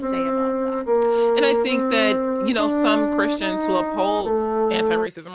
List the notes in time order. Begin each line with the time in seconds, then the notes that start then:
0.00 C4
0.85 A#3
1.67 C4
2.57 D4
3.39 D#4
4.24 A3